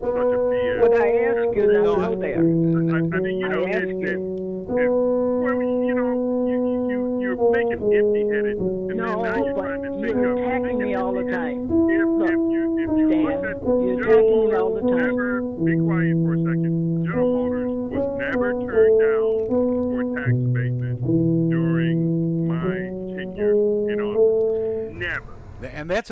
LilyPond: \new Staff \with { instrumentName = "tuba" } { \time 4/4 \tempo 4 = 77 b4 ais4 gis8 fis8 e4 | fis2 b2~ | b4. ais8 gis4 fis4 | cis'4 b2 e'4~ |
e'8 dis'8 cis'8 b8 a4 b4 | e2 b4 cis'8 b8 | a4 b4 b,4 e4~ | e4 fis4 gis4 a4 | }